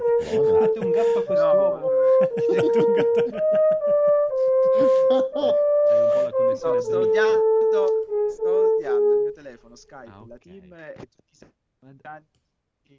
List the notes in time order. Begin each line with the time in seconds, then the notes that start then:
0.00 A#4
0.29 A4
0.80 A#4
1.27 D5
1.80 C5
2.30 A#4
3.32 D#5
3.80 D5
4.29 C5
5.32 D5
6.32 C5
6.60 B4
6.84 A4
8.08 G#4
8.38 A4
8.85 G#4